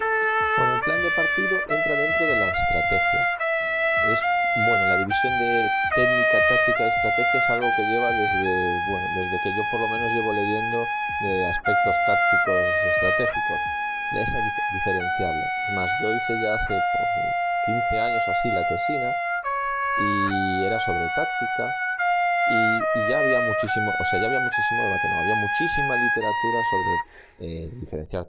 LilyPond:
\new Staff \with { instrumentName = "trumpet" } { \time 4/4 \tempo 4 = 71 a'4 d''4 e''4 f''4 | e''4 f''4 g''4 dis''4 | f''4 g''4 gis''2~ | gis''4.~ gis''16 f''4 dis''4 gis''16~ |
gis''4.~ gis''16 fis''2 f''16~ | f''2. cis''4 | fis''2 f''4 dis''4 | fis''4 gis''2 ais''4 | }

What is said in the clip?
Bueno, el plan de partido entra dentro de la estrategia. Es, bueno, la división de técnica, táctica y estrategia es algo que lleva desde, bueno, desde que yo por lo menos llevo leyendo de aspectos tácticos estratégicos. Es a diferenciarlo. Es más, yo hice ya hace 15 pues, años o así la tesina y era sobre táctica y, ya había muchísimo, o sea, ya había muchísimo debate, no, había muchísima literatura sobre eh, diferenciar